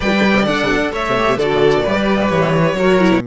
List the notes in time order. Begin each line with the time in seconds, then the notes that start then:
0.00 G3 B4 D5 G5
0.45 D4 A4 F#5
0.92 A3 C#5 E5
1.17 G4
1.37 D3 F#4 A4 D5
1.83 G3 G4 B4
2.30 E3 C#5
2.73 F#3 F#4 A#4
2.99 E4